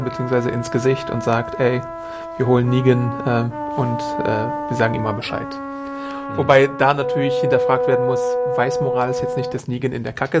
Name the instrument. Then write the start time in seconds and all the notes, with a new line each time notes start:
trombone
0.00 E4
2.64 C#4
3.49 D4
5.24 C#4
6.96 B3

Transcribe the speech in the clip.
beziehungsweise ins Gesicht und sagt, ey, wir holen Negan ähm, und äh, wir sagen ihm mal Bescheid. Wobei da natürlich hinterfragt werden muss, weiß Morales jetzt nicht, dass Negan in der Kacke